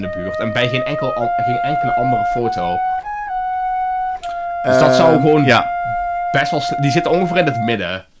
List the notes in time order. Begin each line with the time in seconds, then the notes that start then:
0.00 D#5
1.19 F5
2.40 F#5
3.03 G#5
3.27 F#5
4.21 F5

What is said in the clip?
de buurt en bij geen, enkel an- geen enkele andere foto. Dus dat zou Ehm, gewoon Ja, best wel... Die zitten ongeveer in het midden.